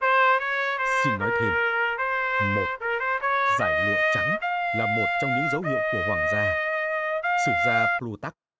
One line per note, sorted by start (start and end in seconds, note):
0.01 0.39 C5
0.39 0.78 C#5
0.78 1.18 C5
1.20 1.97 A#4
1.97 2.77 C5
2.81 2.99 A#4
2.99 3.19 C5
3.21 3.58 C#5
3.58 4.38 D#5
4.41 5.61 F5
5.63 7.22 D#5
7.22 7.99 F5